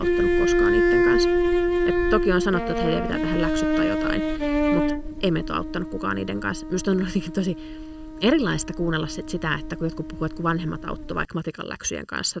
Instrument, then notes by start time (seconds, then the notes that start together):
viola
0.02 F4
2.52 A#3
3.13 D#4
4.38 D4
5.00 D#4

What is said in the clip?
auttanut koskaan niiden kanssa. Et toki on sanottu, että heidän pitää tehdä läksyt tai jotain, mutta ei meitä auttanut kukaan niiden kanssa. Minusta on jotenkin tosi erilaista kuunnella sit sitä, että kun jotkut puhuvat, kun vanhemmat auttoi vaikka matikan läksyjen kanssa